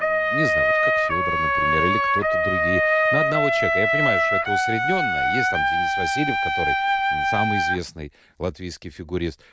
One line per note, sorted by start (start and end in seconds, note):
0.00 1.09 D#5
1.09 2.20 C#5
2.21 3.32 D#5
3.32 4.43 E5
4.44 5.54 F#5
5.54 7.76 G5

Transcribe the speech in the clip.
не знаю, вот как Федор, например, или кто-то другие, на одного человека. Я понимаю, что это усредненное. Есть там Денис Васильев, который самый известный латвийский фигурист.